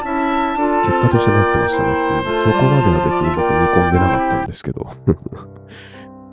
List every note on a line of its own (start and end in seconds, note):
0.00 0.55 C#4
0.00 0.58 E4
0.00 0.58 E5
0.00 1.11 A5
0.55 0.83 D4
0.55 1.67 F4
0.55 1.13 A4
0.85 1.12 C4
1.11 2.23 A#3
1.11 1.69 D5
1.11 2.22 G5
1.67 2.23 E4
1.67 3.09 C5
2.24 2.52 A3
2.24 3.91 F4
2.24 3.37 A5
2.52 2.79 G3
2.79 3.34 F3
3.09 3.22 D5
3.22 3.36 E5
3.34 3.90 A#3
3.34 3.93 D5
3.34 4.46 G5
3.90 4.45 C4
3.90 4.46 E4
3.90 4.18 C5
4.18 4.45 G4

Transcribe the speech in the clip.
結果としてなってましたね。うん。そこまでは別に僕見込んでなかったんですけど